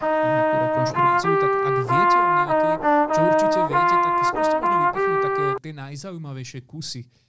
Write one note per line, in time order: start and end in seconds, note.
0.01 0.94 D#4
0.94 1.23 F4
1.23 1.85 G4
1.88 2.47 F4
2.47 2.78 D#4
2.81 3.08 D4
3.08 3.70 D#4
3.72 4.34 F4
4.35 4.62 D#4
4.62 4.93 F4
4.95 5.56 G4